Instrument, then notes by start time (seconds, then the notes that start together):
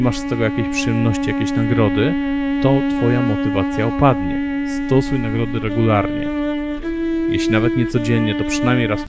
viola
0.00 C#4
5.67 D4
6.82 E4
7.93 D4